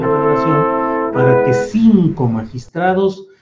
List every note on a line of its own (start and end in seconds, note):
0.00 1.11 A3
0.00 1.12 C4
0.00 1.67 E4
0.00 1.13 A4
1.11 1.67 G#3
1.11 1.68 B3
1.11 1.69 B4